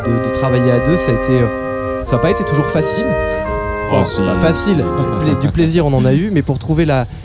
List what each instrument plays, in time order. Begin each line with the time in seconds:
0.00 tuba C4, trombone G4, horn C5, trumpet D#5
2.06 tuba A#3, trombone F4, horn A#4, trumpet D5
2.40 tuba G#3
2.75 tuba G3, trombone D#4, trumpet D#5
3.44 tuba G#3, horn G#4, trumpet C5
4.08 tuba A#3, horn F4, trumpet A#4
4.14 trombone C#4
4.80 tuba F3, trombone C4, trumpet G#4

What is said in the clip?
de- de travailler à deux, ça a été, euh, ça n'a pas été toujours facile. Oh, Enfin, si, pas facile, du plaisir on en a eu, mais pour trouver la,